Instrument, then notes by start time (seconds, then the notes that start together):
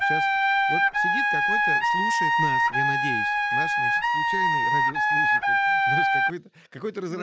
trumpet
0.00 G5
0.93 G#5
1.81 A#5
2.72 G#5
4.01 A#5
4.93 G#5
5.41 G5